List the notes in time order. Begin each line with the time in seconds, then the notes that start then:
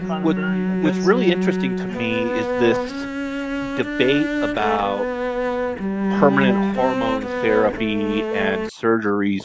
0.00 F#3
1.93 B3
2.88 C#4
3.83 D4
4.57 A3
4.79 B3
5.79 G3
6.74 C4
7.21 B3
7.76 A3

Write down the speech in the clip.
kind of what very what's really interesting to Yeah, me is this debate about permanent hormone therapy and surgeries